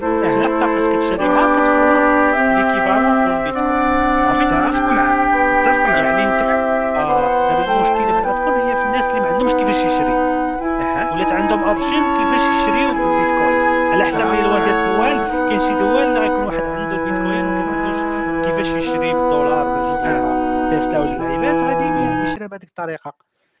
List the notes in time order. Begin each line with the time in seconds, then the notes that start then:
0.00 A3 E4 A4 C5
1.17 B3 D4 G4 D5
2.32 C4 E5
3.53 D4 D5 F#5
4.71 G4 G5
5.30 B3
5.86 C4 E4 E5
7.06 B3 C5 F#5
7.65 A3 G5
7.94 A5
8.23 B3 B4 G5
9.39 D#4 F#5
10.59 E4 G#5
11.18 D#4
11.75 C#4 C#5 A5
12.93 B3 G#4 G#5
14.10 A3 C#5 F#5
15.26 B3 D#4 B4
16.46 E3 E4 G#5
17.07 F#3
17.64 G#3
18.25 E3
18.83 B3 F#5
19.99 B2 D#4
21.16 E3 E4 G#5
21.77 D#4